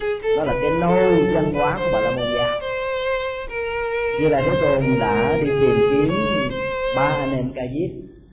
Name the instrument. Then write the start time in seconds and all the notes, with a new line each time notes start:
violin
0.00 G#4
0.22 A4
0.45 B4
0.87 A4
1.53 B4
1.76 C5
2.17 D5
2.60 C5
3.48 A#4
4.35 C5
4.80 A#4
5.44 G#4
6.08 C#5
6.49 C5